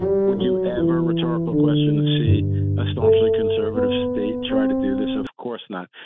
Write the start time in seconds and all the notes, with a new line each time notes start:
0.00 G3
0.38 F#3
0.76 E3
1.50 D3
2.25 G2
3.00 A3
3.74 B3
4.49 C4